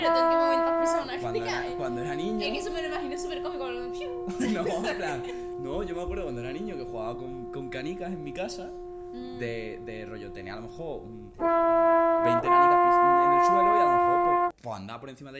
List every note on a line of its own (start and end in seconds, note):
0.00 1.03 E4
1.03 11.38 F4
11.40 12.43 E4
12.44 14.51 F4